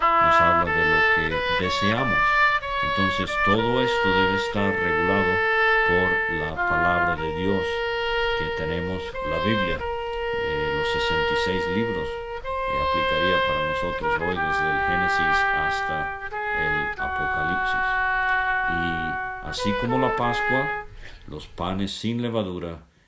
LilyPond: \new Staff \with { instrumentName = "oboe" } { \time 4/4 \tempo 4 = 92 e'4 a'4 b'8 cis''8 d''4 | cis''4 d''8 ais'4. a'4~ | a'2 f'4 ais'4~ | ais'2 c''4 ais'4~ |
ais'2. c''4~ | c''4. ais'16 gis'16 g'2~ | g'4 gis'4 fis'2~ | fis'2 b'8 a'8 gis'4 | }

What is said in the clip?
nos habla de lo que deseamos. Entonces todo esto debe estar regulado por la palabra de Dios que tenemos la Biblia. Eh, los 66 libros eh, aplicaría para nosotros hoy desde el Génesis hasta el Apocalipsis. Y así como la Pascua, los panes sin levadura